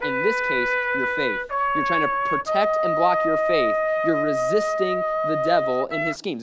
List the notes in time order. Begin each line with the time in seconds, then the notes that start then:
0.00 B4
1.49 C#5
2.45 D#5
5.89 E5